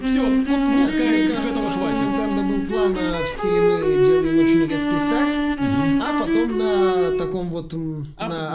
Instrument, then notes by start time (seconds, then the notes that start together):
viola
0.00 C4
0.45 C#4
0.88 D#4
1.34 C#4
2.69 F#4
2.95 D#4
3.12 B4
3.38 G#4
3.81 F#4
4.23 E4
4.69 D4
5.57 C#4
6.04 D4
6.26 E4
6.49 F#4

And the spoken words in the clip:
Все, вот выпускаем, Нет, мне кажется, этого хватит. у Nintendo был план э, в стиле мы делаем очень резкий старт, Угу. А потом на таком вот а на потом...